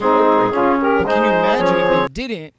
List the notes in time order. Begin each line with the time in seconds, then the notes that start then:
0.00 G#3 C4 D#4 G#4
0.51 C#3 C#4 F4
0.79 G4 A#4
1.03 G#3 D#4 G#4 C5
1.58 F3 C#4 C#5
1.86 C4